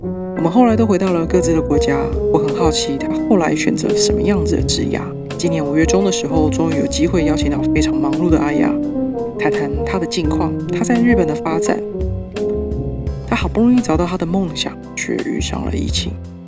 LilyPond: \new Staff \with { instrumentName = "tuba" } { \time 4/4 \tempo 4 = 141 fis2. b4 | ais4 gis4 ais4 dis'4 | dis4 gis4.~ gis16 cis4~ cis16~ | cis8. cis'4 ais4 c'4 cis'16~ |
cis'8. d'4 dis'2~ dis'16 | d'4 c'8 ais8 gis4 ais4 | dis4 f4 ais4 gis4 | fis4 gis4 cis2 | }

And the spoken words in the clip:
我们后来都回到了各自的国家，我很好奇他后来选择什么样子的职业。今年五月中的时候，终于有机会邀请到非常忙碌的阿亚，谈谈他的近况，他在日本的发展。他好不容易找到他的梦想，却遇上了疫情。